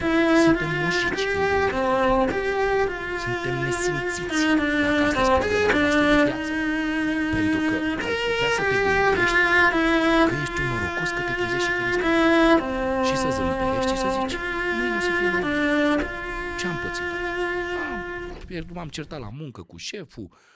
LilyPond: \new Staff \with { instrumentName = "cello" } { \time 4/4 \tempo 4 = 105 e'4 f'4 g'4 c'4 | g'4 f'2~ f'8 dis'8 | d'4 c'8 gis'8 d'4 dis'4~ | dis'2 ais'4 g'4 |
f'4 e'4 f'2~ | f'4 e'4 c'2~ | c'4 f'2 d'4 | f'1 | }